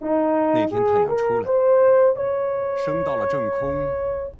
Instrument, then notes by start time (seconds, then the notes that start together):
horn
0.01 D#4
0.70 G#4
1.08 A#4
1.45 C5
2.16 C#5